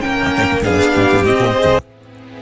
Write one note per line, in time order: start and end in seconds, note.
0.00 0.64 A#3
0.00 0.60 C#4
0.00 0.63 A#4
0.00 0.60 G5
0.63 1.23 B3
0.63 1.23 D4
0.63 0.92 G#4
0.63 1.24 F5
0.92 1.50 G4
1.23 1.79 C4
1.23 1.53 C4
1.23 1.79 D#5
1.50 1.79 G#4
1.50 1.79 C5